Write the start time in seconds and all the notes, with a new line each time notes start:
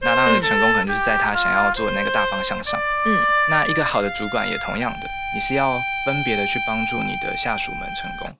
0.01 C5
0.41 A4
0.87 G4
1.32 F4
1.75 C5
2.65 D5
3.93 F5
4.79 G5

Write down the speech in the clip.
那他的成功可能就是在他想要做的那个大方向上。嗯，那一个好的主管也同样的，你是要分别的去帮助你的下属们成功。